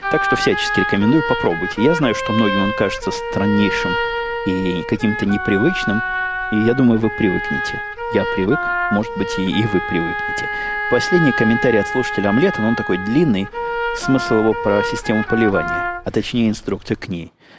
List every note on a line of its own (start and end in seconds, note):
0.01 0.50 G4
0.50 1.00 G#4
1.00 1.49 A#4
1.49 1.74 G#4
1.76 2.01 A#4
2.01 3.01 C5
3.01 4.99 A#4
4.99 5.24 G#4
5.27 7.01 F#4
7.01 7.96 G#4
7.96 8.46 A#4
8.49 8.99 F4
9.01 9.50 A#4
9.50 13.50 G#4
13.52 14.00 A#4
14.00 14.50 F4
14.50 15.00 A#4
15.03 15.26 G#4
15.26 15.51 F#4
15.52 16.02 F4